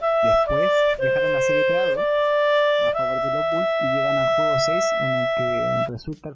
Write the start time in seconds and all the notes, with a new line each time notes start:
0.00 E5
0.46 D5
0.98 C5
1.96 D5
2.93 E5